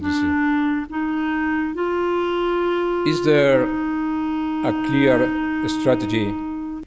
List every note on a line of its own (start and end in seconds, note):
0.00 0.86 D4
0.89 1.74 D#4
1.74 3.46 F4
3.46 6.83 D#4